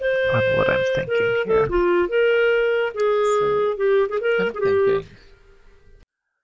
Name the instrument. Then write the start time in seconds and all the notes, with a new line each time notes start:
clarinet
0.00 C5
1.07 A#4
1.46 A4
1.69 F4
2.08 A#4
2.94 G#4
3.76 G4
4.09 G#4
4.20 A#4
4.54 G4 G#4